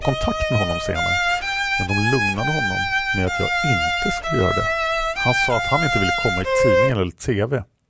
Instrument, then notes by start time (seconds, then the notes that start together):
violin
0.01 D#5
0.94 F5
1.41 G5
1.88 G#5
2.38 G5
3.26 F5
4.23 E5
5.15 G5
5.50 F5
6.44 C5